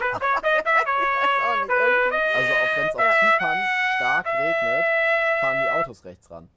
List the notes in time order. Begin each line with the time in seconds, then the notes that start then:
0.00 B4
0.21 C#5
0.43 D#5
0.65 E5
0.85 C#5
1.68 B4
2.10 D#5
2.97 E5
3.39 F#5
4.24 E5